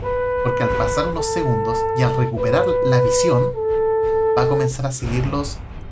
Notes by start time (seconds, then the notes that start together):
0.02 B4
1.16 A4
2.36 B4
3.53 A4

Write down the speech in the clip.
porque al pasar unos segundos y al recuperar la visión, va a comenzar a seguirlos